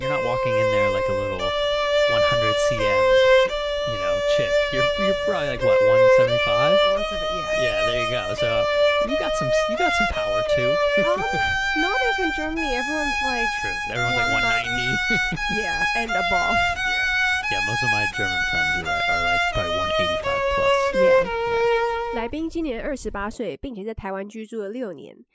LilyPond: \new Staff \with { instrumentName = "violin" } { \time 4/4 \tempo 4 = 86 c''2 d''2 | c''4 d''2. | c''4 d''4 dis''2 | d''4 dis''4 f''8 dis''8 d''4 |
g''2 gis''2 | f''4 fis''4 gis''4 f''4 | fis''4 gis''4 fis''4 f''4 | dis''4 cis''4 c''8 ais'4. | }